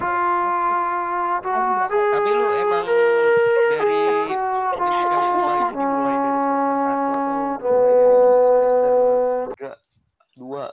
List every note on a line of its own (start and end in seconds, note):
0.00 1.42 F4
1.43 1.90 F#4
1.90 2.85 G#4
2.85 3.79 A#4
3.79 4.26 G#4
4.28 4.76 F#4
4.78 5.73 F4
5.73 7.60 C#4
7.60 9.50 B3